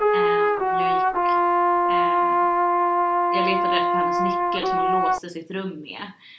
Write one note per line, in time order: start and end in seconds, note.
0.00 0.58 G#4
0.59 1.14 F#4
1.14 4.60 F4
4.62 5.18 F#4